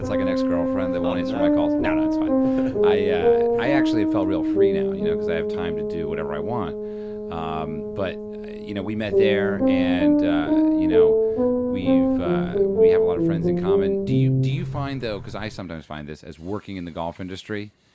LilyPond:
\new Staff \with { instrumentName = "tuba" } { \time 4/4 \tempo 4 = 132 c'2. d'4 | dis'4 c'4 gis4 ais4 | dis'2 g4 gis4~ | gis1~ |
gis1 | g4 c'4 d'4 dis'4 | a4 b4 c'4 f8 g8 | a4 e8 f8 g4 c4 | }